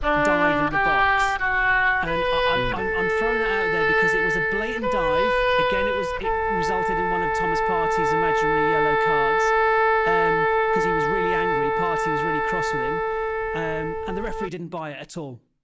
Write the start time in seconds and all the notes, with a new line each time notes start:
0.02 D4
0.71 G4
1.39 F#4
2.05 B4
2.76 A4
4.82 B4
6.22 A4